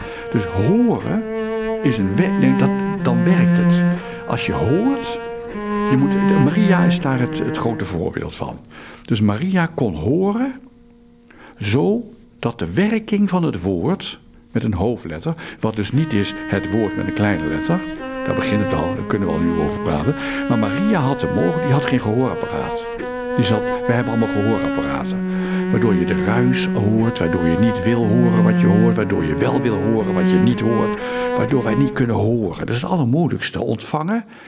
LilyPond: \new Staff \with { instrumentName = "cello" } { \time 4/4 \tempo 4 = 60 ais4 a4 g4 f4 | ais4. gis8 g8 f8 dis4 | ais1~ | ais1 |
dis'2 c'4 gis4 | cis'4 b4 ais4 b4 | cis'4 fis2 b4 | f4 cis4 fis8 gis8 b8 gis8 | }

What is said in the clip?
Dus horen is een, nee, dat, dan werkt het. Als je hoort, je moet, Maria is daar het, het grote voorbeeld van. Dus Maria kon horen zo dat de werking van het woord met een hoofdletter, wat dus niet is het woord met een kleine letter, daar begint het al, daar kunnen we al nu over praten. Maar Maria had de mogen, die had geen gehoorapparaat. Die zat, wij hebben allemaal gehoorapparaten. Waardoor je de ruis hoort, waardoor je niet wil horen wat je hoort, waardoor je wel wil horen wat je niet hoort, waardoor wij niet kunnen horen. Dat is het allermoeilijkste, ontvangen,